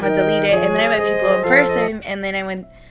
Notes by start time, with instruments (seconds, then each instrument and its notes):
0.00 tuba D#3, trombone A#4, trumpet G5
0.06 horn D#5
0.48 tuba F3, trombone G#4, horn C#5, trumpet G#5
0.72 tuba F#3
0.95 tuba G#3, horn C5, trumpet D#5
1.19 tuba F#3
1.43 tuba F3, trombone A4, trumpet F5
1.68 trumpet D#5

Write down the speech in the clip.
gonna delete it. And then I met people in person, and then I went